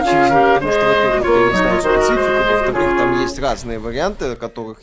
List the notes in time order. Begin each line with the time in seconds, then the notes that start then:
0.00 C#4 F4 G#4 F5
0.29 G4 A#4
0.60 G#3 G#4 C5 D#5
1.08 F#4
1.21 A#3 F4 C#5
1.50 F#3 D#4 D#5
1.68 F4
1.82 D#3 F#4 C5
1.99 A#4
2.14 G#3 C5
2.44 G#4
2.60 F#4
2.73 C#3 F4 G#4 C#5